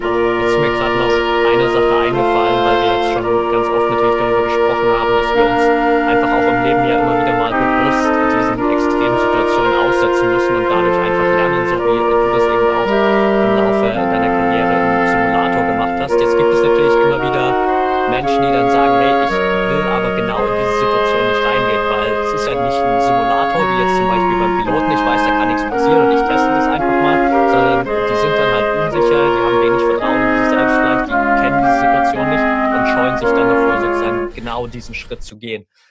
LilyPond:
<<
  \new Staff \with { instrumentName = "flute" } { \time 4/4 \tempo 4 = 56 d''4. dis''8 f''4 d''4~ | d''4 f''2 dis''4 | d''4 c''2 d''4 | e''4 f''2 cis''4 |
fis''4 f''4 dis''2~ | dis''4 f''4 ais''4 gis''4 | fis''4 f''4 dis''4 cis''4 | dis''4 f''4 dis''4 cis''4 | }
  \new Staff \with { instrumentName = "oboe" } { \time 4/4 ais'2 c''4 ais'4~ | ais'2~ ais'8 a'8 g'8 a'8 | ais'2 a'4 ais'4~ | ais'4 a'2 ais'4~ |
ais'8 c''8 cis''2 c''4~ | c''4 cis''2 c''4 | ais'4 gis'8 ais'8 c''4 ais'4 | gis'8 fis'8 f'8 g'8 gis'8 fis'8 f'4 | }
  \new Staff \with { instrumentName = "clarinet" } { \time 4/4 f'1~ | f'4 d'2 dis'4 | f'1 | g'4 c'2 f'4 |
fis'4 gis'4 ais'4 gis'4~ | gis'2 fis'8 f'8 dis'4 | cis'8 dis'8 f'8 g'8 gis'4 f'4 | dis'4 gis8 ais8 c'4 cis'8 f'8 | }
  \new Staff \with { instrumentName = "bassoon" } { \time 4/4 ais,4 ais4 a4 ais4~ | ais2. c'4 | d'8 dis'8 f'4 f4 ais4 | g4 f2 ais4 |
dis'4 cis'4 fis4 gis4~ | gis4 cis4 fis4 gis4 | ais8 c'8 cis'4 gis4 ais4 | c'4 cis'4 gis4 ais8 gis8 | }
>>